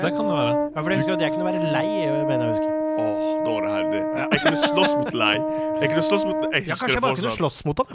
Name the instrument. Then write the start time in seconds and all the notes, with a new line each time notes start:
horn
0.00 D4
0.71 D#4
4.41 D4
5.09 D#4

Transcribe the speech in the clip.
Ja, det kan det være. Ja, for jeg husker at jeg kunne være lei, mener jeg å huske. Åh, da var det heldig. Jeg kunne slåss mot Lei. Jeg kunne slåss mot jeg Ja, kanskje jeg bare kunne slåss mot han.